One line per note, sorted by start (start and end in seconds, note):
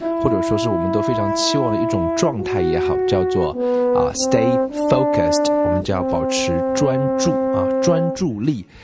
0.00 2.35 E4
2.38 3.52 F#4
3.52 4.11 B3
4.12 4.68 C4
4.68 5.86 D4
5.87 8.21 C4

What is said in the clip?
或者说是我们都非常期望的一种状态也好，叫做 啊，stay focused。我们就要保持专注啊，专注力